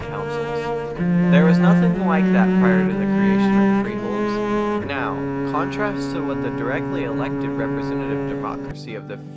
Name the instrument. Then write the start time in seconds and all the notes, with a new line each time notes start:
cello
0.00 A#3
0.99 F3
1.94 F#3
2.90 G3
3.84 G#3
4.83 C#3